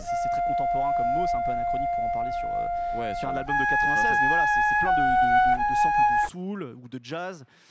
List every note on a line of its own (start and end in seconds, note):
0.00 3.47 F5
3.47 4.85 G#5
4.85 5.55 F#5
5.57 6.26 G#5